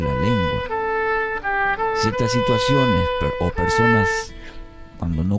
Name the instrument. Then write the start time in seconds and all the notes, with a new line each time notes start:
oboe
0.00 B4
0.69 A4
1.42 G4
1.77 A4
2.11 B4
3.55 A4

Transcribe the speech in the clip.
la lengua. Ciertas situaciones o personas, cuando no